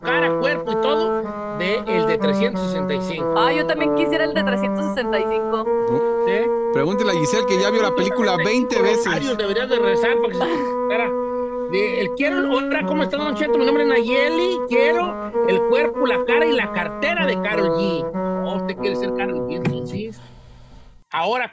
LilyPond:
\new Staff \with { instrumentName = "bassoon" } { \time 4/4 \tempo 4 = 96 e4 a4 gis4 a8 g8 | fis4 e4 d4 g4 | a4 ais2 b4~ | b2 ais8 gis4 ais8~ |
ais8 b2. cis'8~ | cis'8 fis8 gis8 ais4 b4 ais8 | gis8 ais4 b8 ais8 gis4 fis8 | e4 fis4 b,2 | }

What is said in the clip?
cara, cuerpo y todo, de el de 365. Ah, yo también quisiera el de 365. ¿sí? Pregúntele a Giselle que ya vio la película 20 veces. Rosarios deberías de rezar para que se. De- el quiero, ahora, ¿cómo está Don Cheto? Mi nombre es Nayeli. Quiero el cuerpo, la cara y la cartera de Carol G. Oh, usted quiere ser Carol G, entonces. Ahora,